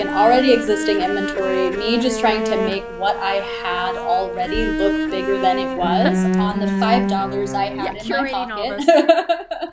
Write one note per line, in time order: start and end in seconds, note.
0.00 0.68 D4
0.68 1.02 D#4
1.03 1.37 D4
1.38 1.72 C4
1.75 2.04 A#3
2.04 2.72 A3
2.73 4.43 A#3
4.45 5.09 D#4
5.09 5.77 C4
5.82 6.51 F#3
6.51 7.18 G3
7.18 7.86 C3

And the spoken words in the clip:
an already existing inventory, me just trying to make what I had already look bigger than it was on the five dollars I had yeah, in my pocket.